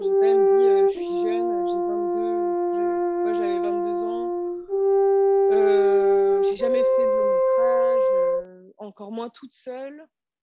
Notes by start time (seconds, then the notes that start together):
0.00 G4
0.95 F4
4.68 G4
6.59 C5